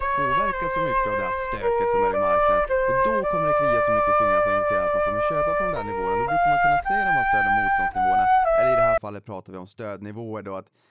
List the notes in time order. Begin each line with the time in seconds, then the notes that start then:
0.00 C#5
0.52 C5
1.61 A#4
2.13 D5
2.69 C5
3.22 D5
5.75 A#4
6.27 F5
6.84 G5
7.93 F#5
8.44 E5